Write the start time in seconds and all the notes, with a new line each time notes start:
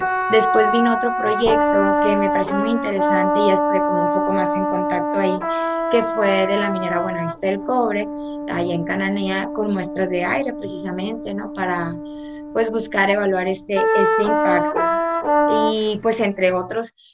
0.00 F#4
1.48 D4
2.47 C#4
2.96 D4
5.41 E4
7.37 D4
13.75 A4
14.26 D4
14.76 E4
15.25 D4